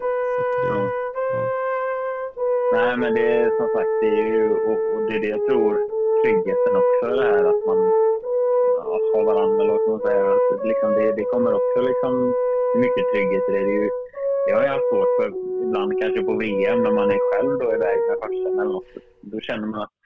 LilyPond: \new Staff \with { instrumentName = "horn" } { \time 4/4 \tempo 4 = 102 b'2 c''2 | b'4 a'2.~ | a'4 gis'4 a'4 b'4 | gis'4 a'4 b'4 a'4~ |
a'4 b'4 cis''4 b'4~ | b'1 | cis''4 b'4 fis'2 | b'2 ais'4 fis'4 | }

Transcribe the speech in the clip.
Så det, Ja. ja. Nej, men det är som sagt, det är ju, och, och det är det jag tror, tryggheten också, det här att man har varandra, eller vad man säga. Att liksom, det, det kommer också liksom, det är mycket trygghet i det. ju, det har jag haft svårt för ibland, kanske på VM, när man är själv då iväg med farsan eller något. Då känner man att